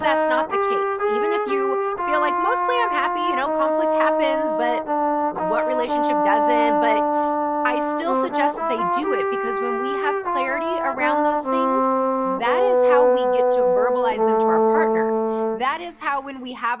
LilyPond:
\new Staff \with { instrumentName = "trombone" } { \time 4/4 \tempo 4 = 123 dis'4 g'4 gis'4 g'4 | f'2. dis'4~ | dis'2 d'4 dis'4 | d'1~ |
d'8 c'8 d'8 e'8 f'8 g'4.~ | g'4 f'8 e'4 d'4 c'8~ | c'4. b2~ b8~ | b4 a2. | }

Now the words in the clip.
that's not the case, even if you feel like mostly I'm happy, you know, conflict happens, but what relationship doesn't, but I still suggest that they do it because when we have clarity around those things, that is how we get to verbalize them to our partner. That is how, when we have